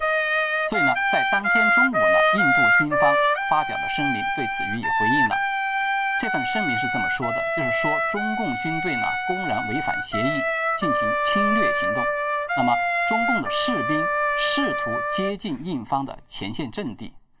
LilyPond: \new Staff \with { instrumentName = "trumpet" } { \time 4/4 \tempo 4 = 125 dis''4. f''8 g''4 f''4 | dis''4 f''4 d''4 g''4~ | g''2 a''4 g''4~ | g''4 fis''2 e''4~ |
e''4 fis''2.~ | fis''4 e''4. d''4.~ | d''2 f''2 | d''1 | }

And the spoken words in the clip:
所以呢，在当天中午呢，印度军方发表了声明，对此予以回应了。这份声明是这么说的，就是说中共军队呢公然违反协议。进行侵略行动，那么中共的士兵试图接近印方的前线阵地，